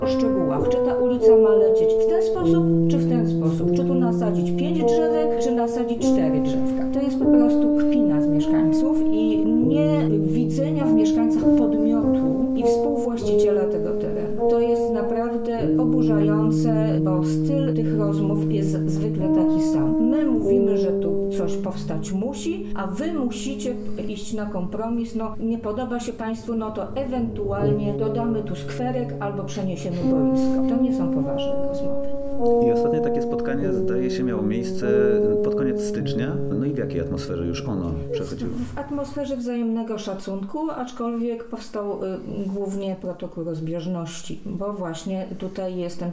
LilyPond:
\new Staff \with { instrumentName = "tuba" } { \time 4/4 \tempo 4 = 50 c'8 b8 a4 e4 f4 | ais4 c'4 d'4 dis'4 | dis4 dis'8 d'8 c'8 ais8 gis4 | ais4 dis2. |
dis'4 g4 gis2~ | gis2. cis4~ | cis4 c'4 cis'4 ais4 | fis4 gis4 cis2 | }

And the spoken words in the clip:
o szczegółach, czy ta ulica ma lecieć w ten sposób, czy w ten sposób, czy tu nasadzić pięć drzewek, czy nasadzić cztery drzewka. To jest po prostu kpina z mieszkańców i nie widzenia w mieszkańcach podmiotu i współwłaściciela tego terenu. To jest naprawdę oburzające, bo styl tych rozmów jest zwykle taki sam. My mówimy, że tu coś powstać musi, a wy musicie iść na kompromis. No, nie podoba się Państwu, no to ewentualnie dodamy tu skwerek albo przeniesiemy boisko. To nie są poważne rozmowy. I ostatnie takie spotkanie, zdaje się, miało miejsce pod koniec stycznia. No i w jakiej atmosferze już ono przechodziło? W atmosferze wzajemnego szacunku, aczkolwiek powstał y, głównie protokół rozbieżności, bo właśnie tutaj jest ten